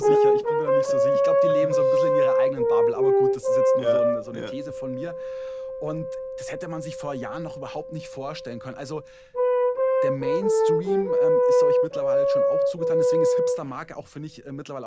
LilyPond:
\new Staff \with { instrumentName = "horn" } { \time 4/4 \tempo 4 = 141 gis'4 ais'8 c''8 cis''2 | c''2 ais'4 g'4 | c''4 d''4 c''2~ | c''1~ |
c''1~ | c''2 b'4 c''4 | b'8 a'4 g'8 b'2 | cis''2 b'2 | }